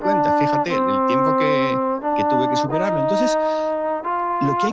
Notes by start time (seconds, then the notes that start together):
0.00 D4
0.68 C4
2.01 D4
2.70 D#4
4.03 F4